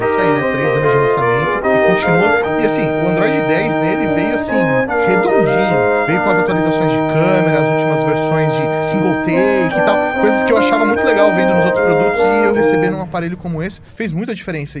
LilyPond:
<<
  \new Staff \with { instrumentName = "trumpet" } { \time 4/4 \tempo 4 = 148 dis''2. d''4 | dis''4 f''4 g''2~ | g''2. gis''4 | f''4 dis''8 f''2~ f''8 |
g''1~ | g''2. gis''4 | g''2 f''4 g''4~ | g''4 f''2 g''4 | }
  \new Staff \with { instrumentName = "horn" } { \time 4/4 ais'4 c''2 ais'8 gis'8 | g'4 c''8 ais'2~ ais'8~ | ais'2. c''4 | ais'2 c''4 ais'4~ |
ais'1~ | ais'2. c''4 | d''4 c''4. ais'4. | c''2 ais'2 | }
  \new Staff \with { instrumentName = "trombone" } { \time 4/4 g'2 f'2 | dis'4. d'8 dis'2~ | dis'1 | d'4 dis'2 d'4 |
dis'1~ | dis'1 | d'4 dis'4 f'4 dis'4~ | dis'2 d'4 ais4 | }
  \new Staff \with { instrumentName = "tuba" } { \time 4/4 dis'8 d'8 c'8 ais8 a4 ais8 b8 | c'8 ais8 gis8 ais8 dis2~ | dis4 dis'4 d'4 c'4 | ais8 gis8 g4 gis4 ais4 |
dis1~ | dis2 dis'4 c'4 | b4 c'4 d'4 dis'8 d'8 | c'8 ais8 gis4 ais4 dis4 | }
>>